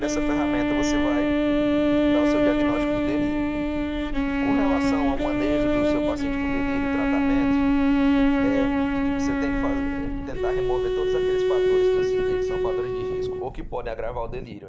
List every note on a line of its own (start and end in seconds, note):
0.00 4.13 D4
4.13 5.16 C#4
5.18 6.17 D4
6.17 10.31 C#4
10.35 13.46 F#4